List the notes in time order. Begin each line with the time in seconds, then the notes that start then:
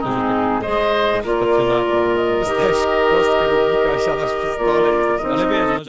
0.00 G#2 C4 D#4 G#4
0.61 G#3 G#4 C5 D#5
1.23 A#3 F4 A#4 D5
1.90 A#2
2.15 D#5
2.44 D#3 G4
4.57 A#3 F4 D5
5.17 C4 D#4 D#5
5.50 A4